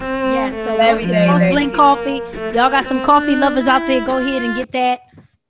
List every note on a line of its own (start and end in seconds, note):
0.00 0.51 C4
0.51 1.02 A3
1.03 1.54 F3
1.56 2.33 A#3
2.35 2.54 A3
2.54 2.79 A#3
2.84 3.09 C4
3.09 3.58 D4
3.58 4.10 E4
4.12 4.63 F4